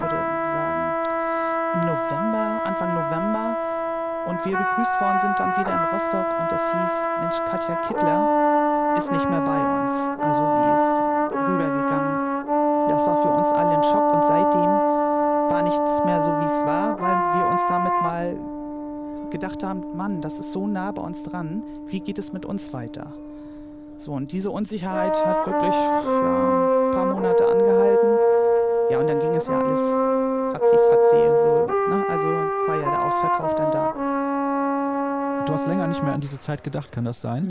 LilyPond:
\new Staff \with { instrumentName = "trombone" } { \time 4/4 \tempo 4 = 53 e'1 | fis'4 e'2 d'4 | cis'4 d'4 cis'4 d'4~ | d'2. f'4 |
d'1~ | d'2 dis'8 d'8 c'4 | ais2 c'4 ais4 | g'4 f'8 dis'8 cis'2 | }